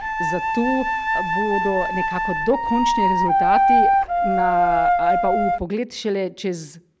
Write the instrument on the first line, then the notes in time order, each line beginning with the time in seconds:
flute
0.00 A5
2.51 A#5
3.28 G5
4.07 F5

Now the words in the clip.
zato bodo nekako dokončni rezultati na, ali pa v pogled šele čez